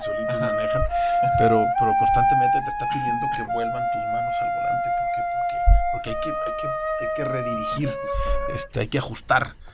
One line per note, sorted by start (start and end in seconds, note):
0.00 0.87 D#5
0.88 1.74 F5
1.74 2.60 G5
2.60 3.47 G#5
3.47 6.05 F5
6.05 7.79 D#5
7.82 8.69 C#5